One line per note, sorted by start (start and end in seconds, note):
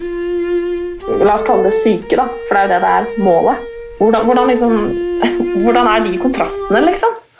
0.00 0.98 F4
1.00 1.34 G4
1.34 2.01 A4
2.02 4.00 A#4
4.00 4.66 A4
4.66 6.33 F4
6.33 6.99 G4